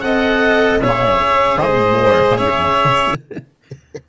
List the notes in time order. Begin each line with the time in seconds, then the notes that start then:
0.00 C4 A4 D#5 F#5
0.79 C#4 G#4 C#5 E5
1.58 G#3 C5 D#5
2.37 C#4 C#5 E5